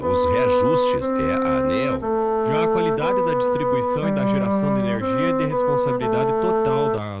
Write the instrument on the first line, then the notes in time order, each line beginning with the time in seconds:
bassoon
0.00 B3
0.99 C4
2.00 A3
2.99 B3
4.00 G3
5.00 C4
5.50 B3
6.00 A3